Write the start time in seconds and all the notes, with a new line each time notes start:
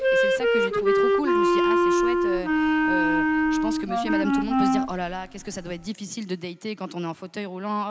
0.00 C5
0.40 A#4
0.70 G#4
0.82 G4
1.23 F4
2.42 D#4
3.86 A#3
4.04 D#4
4.22 C#4
4.46 C4